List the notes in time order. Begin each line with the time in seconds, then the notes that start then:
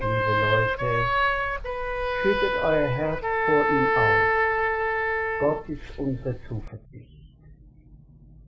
0.00 C5
0.77 C#5
1.64 B4
3.22 A4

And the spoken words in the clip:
liebe Leute, schüttet euer Herz vor ihm aus. Gott ist unsere Zuversicht.